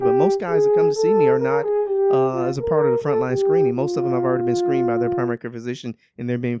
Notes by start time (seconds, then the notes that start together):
0.00 G4
0.48 G#4
0.95 A4
1.40 A#4
1.63 G#4
1.86 G4
2.33 F4
2.59 A#4
3.04 A4
3.28 G4
3.76 F4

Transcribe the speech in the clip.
But most guys that come to see me are not uh, as a part of the frontline screening. Most of them have already been screened by their primary care physician, and they're being